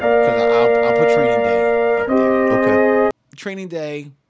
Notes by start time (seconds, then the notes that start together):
0.00 A#3 A#4 D5 F5
2.06 C4 G4 C5 D#5
2.62 G#4